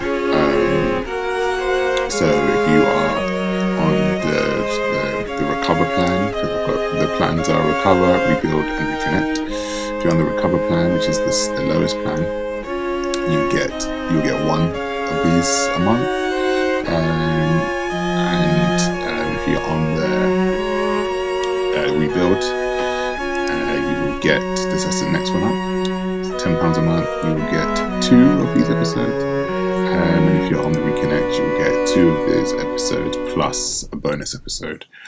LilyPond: <<
  \new Staff \with { instrumentName = "violin" } { \time 4/4 \tempo 4 = 57 cis''4 fis''4 f''4 dis''4~ | dis''4 f''4 dis''4 f''4 | g''4 gis''2.~ | gis''2 f''4 fis''4 |
gis''2. ais''4~ | ais''4 gis''2 ais''4~ | ais''4 dis''4 e''8 dis''8 cis''4~ | cis''4 b'2. | }
  \new Staff \with { instrumentName = "violin" } { \time 4/4 gis'4 ais'8 c''8 cis''2 | c''4 cis''4 dis''4 cis''8 c''8 | ais'4 c''2. | cis''4 dis''4 cis''4. c''8 |
cis''4 dis''4 cis''2~ | cis''4 dis''4 cis''2~ | cis''4 b'2. | ais'4 fis'2. | }
  \new Staff \with { instrumentName = "viola" } { \time 4/4 f'4 fis'4 gis'4 ais'4 | gis'1 | dis'1 | f'4 dis'8 gis'4. fis'4 |
f'2. fis'4~ | fis'2 f'4 fis'4~ | fis'2 b4 gis'4 | fis'8 cis'8 d'2. | }
  \new Staff \with { instrumentName = "cello" } { \time 4/4 cis'8 c'8 ais4 gis4 fis4 | gis4 cis'4 c'4 cis'4 | dis'4 gis2. | cis'4 c'4 cis'4 dis'4 |
f'4 f4 ais4 fis8 gis8 | ais4 b4 cis'4 fis4~ | fis4 b8 ais8 gis8 fis8 e8 cis8 | fis4 b,2. | }
>>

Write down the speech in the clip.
Um, so if you are on the the, the recover plan, because I've got the plans are recover, rebuild, and reconnect. If you're on the recover plan, which is this the lowest plan, you get you'll get one of these a month. Um, and um, if you're on the uh, rebuild, uh, you will get this. That's the next one up. It's Ten pounds a month. You will get two of these episodes. Um, and if you're on the Reconnect, you will get two of these episodes plus a bonus episode